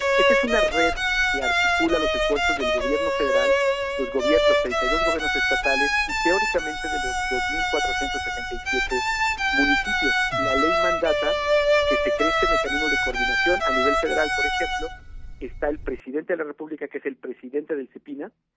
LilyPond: \new Staff \with { instrumentName = "violin" } { \time 4/4 \tempo 4 = 128 cis''4 dis''8 f''8 fis''4 f''4 | dis''4 f''8 dis''8 cis''2~ | cis''4 d''4 e''4 fis''4 | gis''4 a''4 fis''2~ |
fis''2~ fis''8 g''8 a''4 | g''4 fis''4 e''4. d''8~ | d''2 e''4 fis''4 | g''4 e''4 fis''2 | }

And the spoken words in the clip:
Esta es una red que articula los esfuerzos del gobierno federal, los, gobiernos, los 32 gobiernos estatales y teóricamente de los 2.467 municipios. La ley mandata que se cree este mecanismo de coordinación a nivel federal, por ejemplo, está el presidente de la República, que es el presidente del CEPINA,